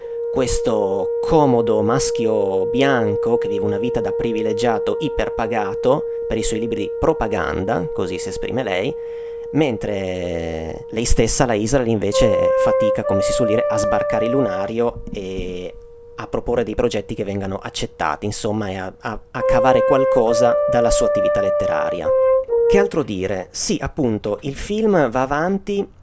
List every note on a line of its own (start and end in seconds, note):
0.00 12.11 A#4
12.11 12.99 C5
13.02 14.76 D5
14.76 19.38 A#4
19.38 20.26 C5
20.26 22.03 D5
22.03 22.47 C5
22.48 22.93 A#4